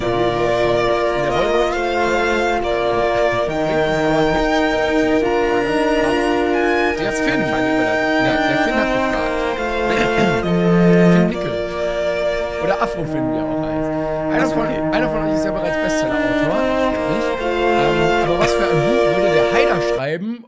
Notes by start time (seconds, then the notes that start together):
0.00 A#2 F4 A#4 D5
0.91 A#3
1.30 D#5
1.72 A3 C5 F5
2.61 A#3 A#4 D5
3.47 D#3 D#4 G5
4.38 D#4
5.21 D4 F4 A#5
5.66 D#4
6.08 F4
6.53 G#5
6.95 D#4 G5
8.29 D4
8.69 C4 C5
9.13 A#3
9.55 A3 F4 F5
10.42 F3 A4 D#5
11.30 A#3 A#4 D5
13.01 D#3 D#4 G5
15.65 D#4
16.08 D4
16.51 C4 C5
16.95 A#3
17.37 A3 F4 F5
18.25 A#3 A#4 D5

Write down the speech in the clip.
der Woolworth kau in der Volvot kaufen. Ähm, bringt uns aber nicht äh, zur nächsten Frage. Aber der du keine Finn, feine Überleitung? nee, der Finn hat gefragt. Welcher Fan? Finn Nickel. Oder Afrofin, wie er auch heißt. Einer, so, von, okay. einer von euch ist ja bereits Bestseller-Autor, das stimmt nicht. Ähm, aber was für ein Buch würde der Haider schreiben,